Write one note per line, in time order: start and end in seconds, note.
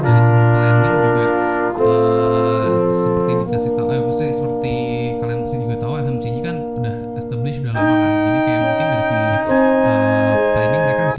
0.00 1.73 D4
0.00 2.57 F4
0.00 1.75 A#4
0.06 0.88 A#2
0.88 1.74 A#3
1.75 2.62 A3
1.75 3.47 C4
1.75 7.73 F5
2.62 3.44 F3
2.62 3.47 A4
3.44 7.73 A#3
3.44 7.74 D4
3.44 9.46 A#4
7.73 11.16 D#4
7.73 8.59 D#4
7.73 9.45 G5
8.59 9.45 C#4
9.46 10.32 C4
9.46 11.16 C5
9.46 11.16 G#5
10.32 11.16 G#3